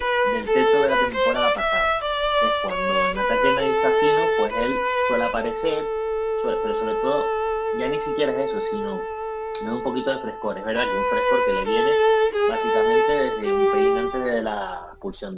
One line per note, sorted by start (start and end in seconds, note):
0.00 0.43 B4
0.46 0.88 A4
0.88 1.11 B4
1.13 1.34 C5
1.34 1.57 D5
1.57 2.01 E5
2.01 2.68 D5
2.69 3.14 C#5
3.15 3.59 B4
3.59 4.49 A4
4.49 5.34 B4
5.34 10.72 A4
10.75 11.64 B4
11.64 12.31 A4
12.32 12.53 G#4
12.53 13.42 A4
13.43 14.33 G4